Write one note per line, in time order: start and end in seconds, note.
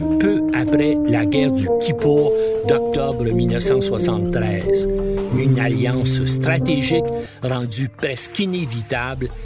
0.00 0.66 D#4
0.66 1.32 D4
1.32 1.65 C4
1.66 1.99 A#3
2.00 2.64 A3
2.64 3.30 A#3
3.30 3.63 F3
3.64 3.97 G3
3.98 4.64 F3
4.64 5.30 G3
5.30 6.60 C3
6.60 6.90 C4
6.90 7.23 A#3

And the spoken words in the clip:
peu après la guerre du Kippour d'octobre 1973. Une alliance stratégique rendue presque inévitable